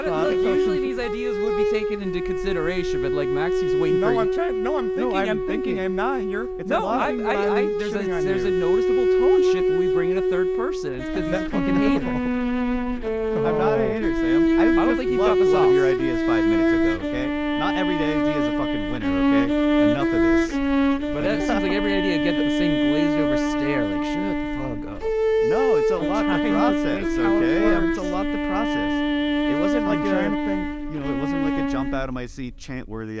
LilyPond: \new Staff \with { instrumentName = "viola" } { \time 4/4 \tempo 4 = 60 fis'4 gis'4 fis'2~ | fis'2. gis'4 | fis'2. dis'8 cis'8 | b4 a4 e'4 fis'4 |
e'4 d'2 cis'8 d'8 | e'8 cis'8 d'2.~ | d'4 a'4 d'4 e'4 | d'2. cis'4 | }